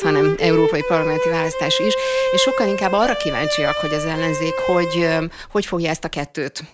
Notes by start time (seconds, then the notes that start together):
0.00 G4
0.39 A4
0.79 B4
1.51 C5
3.00 D5
4.13 C5